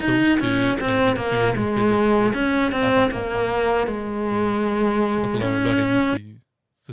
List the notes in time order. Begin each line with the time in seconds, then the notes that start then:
0.00 D#4
0.40 C#4
0.80 C4
1.16 A#3
1.56 G#3
2.34 C#4
2.71 C4
3.10 A#3
3.86 G#3
5.42 C#4